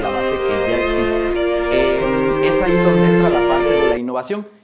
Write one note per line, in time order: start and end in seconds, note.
0.00 0.35 C4
0.00 0.68 G4
0.00 1.32 C5
0.00 1.34 D#5
0.35 0.68 A#3
0.68 1.30 A3
0.68 2.00 F4
1.30 1.96 A#3
1.30 2.66 A#4
1.30 1.98 D5
1.98 2.65 D#3
1.98 2.64 G4
1.98 3.29 C5
2.64 3.31 F3
2.64 3.96 F4
2.64 3.32 A4
3.30 3.97 A#3
3.30 3.63 A#4
3.30 3.95 D5
3.63 3.96 A4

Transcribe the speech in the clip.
la base que ya existe. Em, es ahí donde entra la parte de la innovación.